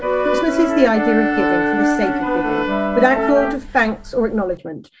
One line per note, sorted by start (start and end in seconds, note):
0.00 0.44 B3
0.00 0.44 F#4
0.00 0.66 B4
0.00 0.44 D5
0.45 0.89 C#4
0.45 0.90 E4
0.45 0.90 E5
0.67 2.21 A4
0.91 1.33 D4
0.91 3.12 D4
0.91 2.67 F#5
1.33 1.75 D3
1.75 1.97 D4
2.01 2.23 C#4
2.21 2.42 B3
2.21 3.09 B4
2.42 2.64 A3
2.66 3.08 G3
2.66 3.55 E5
3.08 3.52 A3
3.08 3.57 C#4
3.08 3.31 A4
3.34 3.56 G4